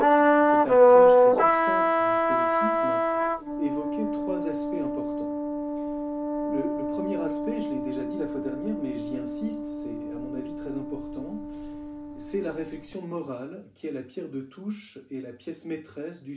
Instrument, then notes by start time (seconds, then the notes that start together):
trombone
0.00 D4
0.67 B3
1.39 E4
3.39 D4